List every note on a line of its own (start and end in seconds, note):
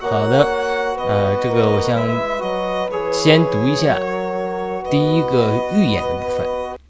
0.00 0.96 A#3
0.00 1.94 F#4
0.00 0.94 C#5
0.00 0.97 F#5
0.94 1.44 B3
0.94 3.84 B4
0.94 1.94 D#5
1.47 1.94 A#3
1.94 2.41 G#3
1.94 2.39 E4
1.94 2.41 E5
2.39 2.90 F#3
2.39 2.87 F#4
2.39 2.90 D#5
2.90 3.86 E3
2.90 3.88 G#4
2.90 4.84 C#5
3.85 4.82 F#3
3.85 6.76 F#4
3.85 4.82 A#4
4.82 6.76 B3
4.82 6.76 B4
4.82 6.76 D#5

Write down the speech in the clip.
好的，呃，这个我想。先读一下第一个预演的部分，